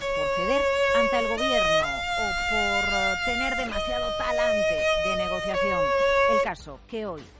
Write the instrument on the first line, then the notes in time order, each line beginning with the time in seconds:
violin
0.00 C#5
1.37 D#5
1.83 F5
3.71 D#5
5.53 C#5